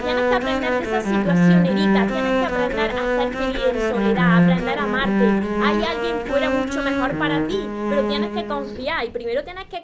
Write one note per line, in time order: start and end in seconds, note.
0.00 0.41 B3
0.41 0.62 C4
0.62 0.83 B3
0.84 1.04 A3
1.04 1.25 G3
1.25 1.67 F3
1.68 2.09 G3
2.09 2.48 C4
2.48 2.69 B3
2.72 2.90 A3
2.90 3.32 B3
3.33 3.54 C4
3.56 3.74 A#3
3.74 3.94 A3
3.94 4.15 G3
4.17 4.59 F3
4.59 4.78 A#3
4.78 4.99 G#3
5.03 5.42 G3
5.42 5.84 G#3
5.84 6.25 A#3
6.29 6.68 C4
6.68 7.09 C#4
7.11 7.50 D#3
7.50 8.75 G#3